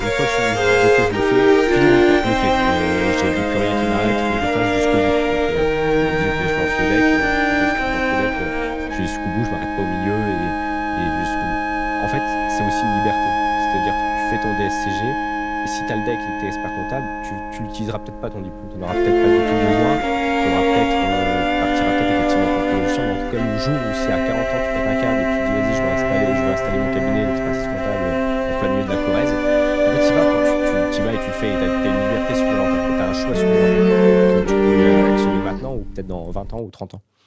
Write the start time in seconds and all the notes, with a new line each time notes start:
0.00 A#3 A#4 C#5 F5
0.54 G#4 C5
1.10 D#4 G4 A#4 G5
1.66 D4 F4
2.23 C4 D#4 C5
2.77 A#3
3.35 G#3 F5
4.41 A#3 D4 A#4
5.53 D#3 D#4 G5
6.66 D#4
7.20 D4
7.76 C4 C5
8.32 A#3
8.87 G#3 G#5
18.87 A3 F5
18.94 F4
19.44 D#4
20.00 A#3 C#4 A#4
21.09 B3 D4 G4
23.34 C4 E5
25.54 C3
27.78 C4
28.86 B3 D4 D5
31.10 C4 D#5
33.31 F#3 A3 A4
33.89 C5
34.44 G3 D4 G4 A#4